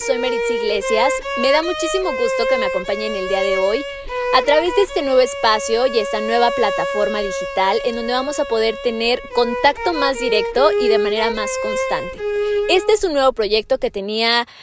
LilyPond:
\new Staff \with { instrumentName = "violin" } { \time 4/4 \tempo 4 = 148 ais'2 c''4 cis''4 | dis''4 c''2 cis''4~ | cis''2 b'4 ais'8 b'8 | cis''1~ |
cis''1~ | cis''2. b'4 | ais'8 b'8 ais'4 gis'4. ais'8 | c''2 gis'2 | }